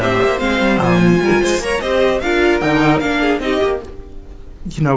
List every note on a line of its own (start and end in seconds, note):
0.00 0.20 C4
0.00 0.38 G4
0.00 1.22 C5
0.00 0.39 E5
0.21 0.40 A#3
0.38 0.60 G#3
0.38 0.78 C4
0.38 0.79 F5
0.60 0.80 G3
0.80 1.20 F3
0.80 1.61 F4
0.80 1.62 G#5
1.20 1.40 G3
1.20 1.41 A#4
1.41 1.59 G#3
1.41 1.61 C5
1.59 1.79 A#3
1.59 1.81 A#4
1.59 1.81 C#5
1.59 1.80 A#5
1.80 2.21 C4
1.80 2.21 G4
1.80 2.21 C5
1.80 2.19 D#5
2.19 2.60 D4
2.19 2.62 F4
2.19 3.20 A#4
2.19 2.59 F5
2.60 3.00 D#4
2.60 3.01 D#4
2.60 2.99 G5
2.99 3.39 A#3
2.99 3.41 D4
2.99 3.39 F5
3.20 3.40 G#4
3.39 3.59 C4
3.39 3.60 D#4
3.39 3.83 G4
3.39 3.81 D#5
3.60 3.82 A#3
3.60 3.80 G4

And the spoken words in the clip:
uh, um, it's uh, you know